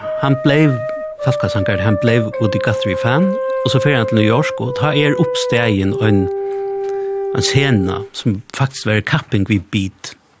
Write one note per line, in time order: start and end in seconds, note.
0.00 1.15 D#5
1.18 2.32 D5
2.32 4.63 C5
4.63 5.78 B4
5.80 8.10 G4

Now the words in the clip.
Han blev falskasankare, han blev Woody Guthrie fan och så för han till New York och tar er uppstegen och en en scena som faktiskt var kapping vid beat